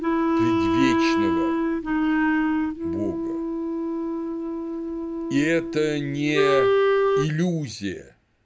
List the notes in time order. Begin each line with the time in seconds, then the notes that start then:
0.00 E4
1.82 D#4
2.72 E4
6.34 G4